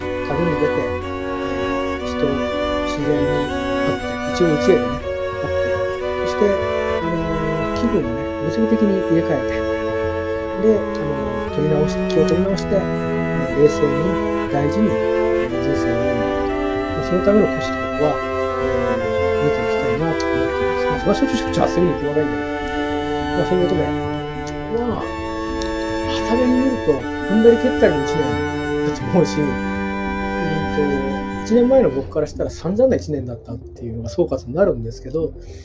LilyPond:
<<
  \new Staff \with { instrumentName = "violin" } { \time 4/4 \tempo 4 = 60 b'4 cis''4 d''4 fis''4~ | fis''4 cis''4 d''4 e''4 | cis''2.~ cis''8 dis''8~ | dis''8 e''2 c''4 d''8~ |
d''8 e''2~ e''8 f''4 | g''2 fis''2~ | fis''4 a''2 fis''4~ | fis''4 g''2. | }
  \new Staff \with { instrumentName = "violin" } { \time 4/4 fis'2. b'8 cis''8 | d''4 cis''4 b'2 | a'1~ | a'8 gis'4 b'4 a'4 g'8~ |
g'2 c''2 | b'4 a'2.~ | a'4 cis''2 a'4~ | a'4 b'2. | }
  \new Staff \with { instrumentName = "viola" } { \time 4/4 d'4 cis'4 b8 d'4 cis'8 | b4 fis'2 e'4~ | e'2.~ e'8 fis'8~ | fis'8 b4 e'4. f'8 e'8 |
d'4 c'4 g'4 a'4 | g'4 e'4 d'2~ | d'4 e'2 d'4~ | d'1 | }
  \new Staff \with { instrumentName = "cello" } { \time 4/4 b4 ais4 b4 b,4 | b4 ais4 b8 a8 gis4 | a2~ a8 gis4 fis8~ | fis8 e4 gis4 a4 b8~ |
b8 c'2 b8 a4 | e'8 b8 c'4 d'4 d4~ | d4 a2 d'4 | d4 g2. | }
>>